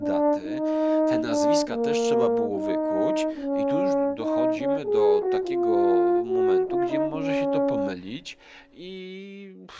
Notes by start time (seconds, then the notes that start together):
0.00 D4
0.43 D#4
1.25 D4
1.67 A#3
2.51 D#4
3.35 C#4
4.17 D#4
4.58 C#4
4.84 G#4
5.22 F#4
5.44 F4
6.26 F#4
6.69 F4
6.89 D#4
7.12 C#4